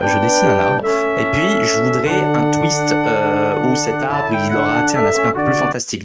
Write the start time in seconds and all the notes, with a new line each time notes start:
0.00 B3 D4 B4 G5
0.41 G3
0.80 A3 C#4 A4 E5
2.05 D3 D4 F#5
4.07 C#4 E4 A5
4.32 G5
4.50 D4 F#5
4.72 D4
4.94 A3 E5
5.15 C#4
5.34 D3 F#4 D5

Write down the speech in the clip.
je dessine un arbre et puis je voudrais un twist euh, où cet arbre il aura un aspect un peu plus fantastique.